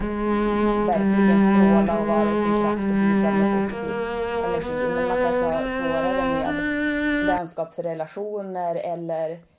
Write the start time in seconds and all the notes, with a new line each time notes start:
0.00 G#3
0.94 G3
1.87 G#3
2.77 G3
3.70 A#3
4.61 B3
5.53 C4
6.45 D4